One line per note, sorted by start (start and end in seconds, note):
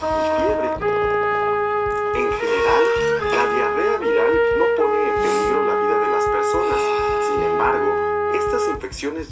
0.01 0.80 D#4
0.80 2.39 G#4
2.39 3.19 A#4
3.20 4.00 G#4
4.01 4.79 A#4
4.79 8.79 G#4